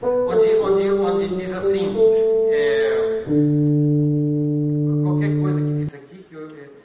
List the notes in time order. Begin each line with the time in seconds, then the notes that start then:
0.02 B3
0.31 A3
0.64 G3
1.29 F#3
1.61 G3
1.94 A3
3.26 D3